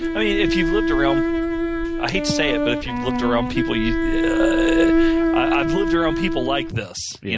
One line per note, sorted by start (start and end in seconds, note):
0.00 2.12 E4
2.12 2.83 D4
2.86 3.55 B3
3.55 6.72 E4